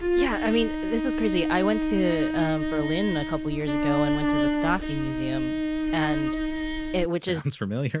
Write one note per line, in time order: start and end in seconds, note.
0.00 0.28 F4
0.29 3.65 D#4
3.65 4.79 D4
4.81 7.05 D#4